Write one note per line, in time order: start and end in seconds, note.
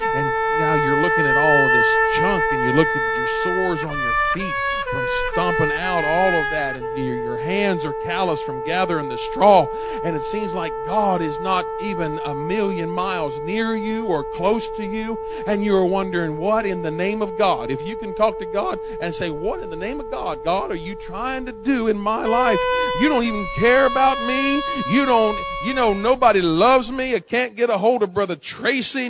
0.00 3.87 A4
3.88 4.36 D5
4.39 4.85 C#5
4.85 5.31 B4
5.31 5.80 A4
5.80 6.77 G#4
6.80 22.24 A4
22.24 23.21 B4
23.23 26.14 C#5